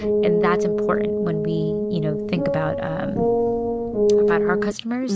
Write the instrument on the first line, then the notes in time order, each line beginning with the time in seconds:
tuba
0.00 G#3
2.36 C#4
3.16 A#3
3.93 G#3